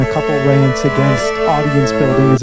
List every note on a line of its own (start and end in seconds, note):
0.00 0.86 A3
0.00 0.61 A4
0.00 0.60 C#5
0.00 2.38 E5
0.61 1.21 B4
0.61 1.80 D5
0.86 1.16 G#3
1.20 1.80 A3
1.20 2.10 A4
1.80 2.38 A2
1.80 2.38 C#5
2.10 2.38 G4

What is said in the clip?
a couple rants against audience building as